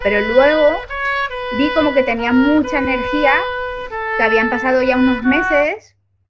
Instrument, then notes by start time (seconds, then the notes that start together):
oboe
0.00 B4
0.89 C#5
1.29 B4
2.17 A#4
2.63 B4
3.90 A4
4.78 B4
5.23 F#4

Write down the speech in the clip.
Pero luego vi como que tenía mucha energía que habían pasado ya unos meses